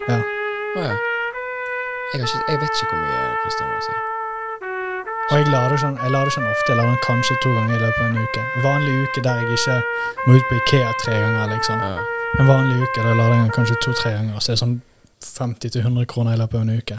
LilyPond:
\new Staff \with { instrumentName = "trumpet" } { \time 4/4 \tempo 4 = 136 gis'2 ais'4 b'4~ | b'4 a'2.~ | a'2~ a'8 fis'4 a'8~ | a'4. cis''4 d''4 c''8~ |
c''4. d''4 c''4.~ | c''4 ais'2 c''4~ | c''4 ais'4 a'4 ais'4~ | ais'4 c''4. ais'4. | }